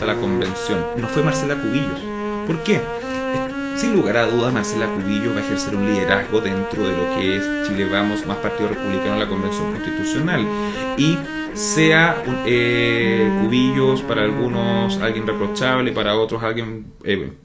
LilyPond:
\new Staff \with { instrumentName = "cello" } { \time 4/4 \tempo 4 = 120 ais,4 ais4 c'4 cis'4 | gis4 ais4 c'4 cis'4 | ais4 gis4 cis'4. b8~ | b8 ais4 c'4 d'4 dis'8~ |
dis'8 ais4 c'4 gis4 dis'8~ | dis'8 gis4 c'8 cis'8 dis'8 gis4 | ais8 c'8 cis'4 g4 gis4 | cis4 g4 gis2 | }